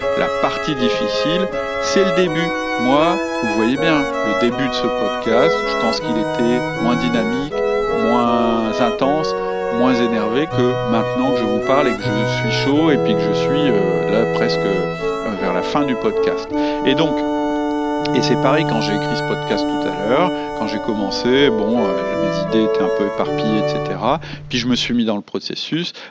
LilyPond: <<
  \new Staff \with { instrumentName = "violin" } { \time 4/4 \tempo 4 = 80 e''4 dis''4 e''4 fis''4 | gis''4 fis''8 e''8 dis''4 e''4 | fis''2 e''4 dis''4 | cis''2 dis''4. e''8 |
fis''4 e''2.~ | e''2 fis''2~ | fis''1~ | fis''4 d''4 cis''4 d''4 | }
  \new Staff \with { instrumentName = "horn" } { \time 4/4 cis''4 c''4 cis''4 b'4~ | b'4 cis''4 b'2~ | b'4. ais'8 gis'4 fis'8 gis'8 | ais'2 b'4 fis'4 |
b'8 a'8 gis'2. | a'1~ | a'1 | b'2 a'2 | }
  \new Staff \with { instrumentName = "trombone" } { \time 4/4 gis'2. fis'4 | e'4 cis'4 fis'4 b8 cis'8 | dis'4 cis'4 b8 cis'8 dis'8 e'8 | fis'2. b8 cis'8 |
dis'4 b2. | cis'8 d'8 e'8 cis'8 d'2~ | d'1~ | d'4 e'2 fis'4 | }
  \new Staff \with { instrumentName = "tuba" } { \time 4/4 cis'4 gis4 cis'4 dis'4 | e'4 ais4 b4 gis4 | dis4 e8 fis8 gis8 ais8 b4 | fis2 b,4 b4 |
b,4 e2. | a8 b8 cis'8 a8 d'2 | d2 d'4. cis'8 | b8 a8 g8 e8 a4 d4 | }
>>